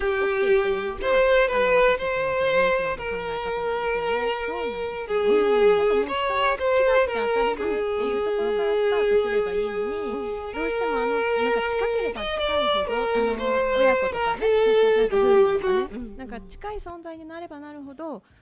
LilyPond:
\new Staff \with { instrumentName = "violin" } { \time 4/4 \tempo 4 = 121 g'2 c''4 b'4 | c''2 ais'2~ | ais'2~ ais'16 gis'4.~ gis'16~ | gis'16 cis''4 c''4 ais'4 gis'8.~ |
gis'1~ | gis'4~ gis'16 ais'2~ ais'8.~ | ais'8 dis''8 d''4 ais'4 c''4~ | c''8 ais'8 a'4. g'4 fis'8 | }